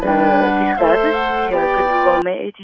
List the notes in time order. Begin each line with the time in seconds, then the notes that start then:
0.00 G3 D4 B4 G5
0.41 F#5
0.76 A3 A4 C5 E5
1.14 F#5
1.50 B3 G4 D5 G5
1.89 F4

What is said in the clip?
het is gratis. Je kunt gewoon mee eten.